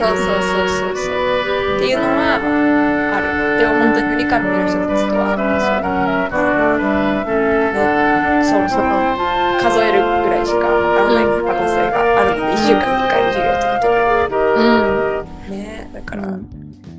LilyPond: <<
  \new Staff \with { instrumentName = "flute" } { \time 4/4 \tempo 4 = 126 cis''2 d''2 | e''4 fis''2.~ | fis''4~ fis''16 d''2 e''8.~ | e''16 fis''8 e''8 d''4 e''4.~ e''16~ |
e''16 fis''4. g''4. a''8. | g''16 f''4.~ f''16 d''2 | f''2 g''2 | f''2 dis''2 | }
  \new Staff \with { instrumentName = "oboe" } { \time 4/4 ais'2 b'2 | a'1~ | a'2~ a'16 b'8 ais'8 b'8.~ | b'16 ais'4 fis'4 b'4 a'8.~ |
a'2~ a'16 c''4.~ c''16~ | c''2 ais'2 | c''4 d''4 dis''2~ | dis''4 d''4 ais'2 | }
  \new Staff \with { instrumentName = "clarinet" } { \time 4/4 fis'2. g'4 | e'4 d'2.~ | d'2.~ d'16 cis'8 b16~ | b16 cis'4 d'2 cis'8.~ |
cis'16 d'2 e'4 f'8.~ | f'1~ | f'4 ais'2 c''4~ | c''4 ais'8 gis'8 g'2 | }
  \new Staff \with { instrumentName = "bassoon" } { \time 4/4 fis2 b2 | cis'4 d'2 d4~ | d4~ d16 fis4 g4.~ g16~ | g16 fis4 b8 a8 g4 a8.~ |
a16 d4 d'4 c'4 f'8.~ | f'16 a4.~ a16 ais2~ | ais16 a8. ais4 dis'8 d'8 c'8 ais8 | gis4 ais4 dis2 | }
>>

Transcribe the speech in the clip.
そうそうそうそうそう、うんっていうのはある。でも本当にウニカンピの人たちとはそうあのねそろそろ数えるぐらいしか会わないうん。可能性があるので、うん。1週間に1回の授業とか特にね。うん。ねだから、うん